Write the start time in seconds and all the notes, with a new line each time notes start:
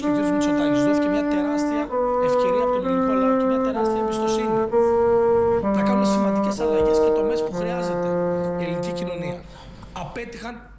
0.00 D4
1.89 B3
2.81 C4
3.73 A3
4.70 A#3
5.61 G3
6.56 D#3
7.50 F3